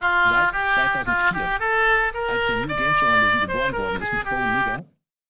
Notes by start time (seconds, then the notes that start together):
0.01 F4
0.52 G4
1.05 F4
1.33 G4
1.59 A4
2.14 A#4
2.68 D5
3.48 C5
3.72 A#4
4.00 G#4
4.25 G4